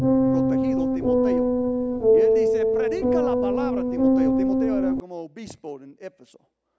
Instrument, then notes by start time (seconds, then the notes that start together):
tuba
0.00 C4
1.03 B3
2.00 A3
3.01 B3
3.97 C4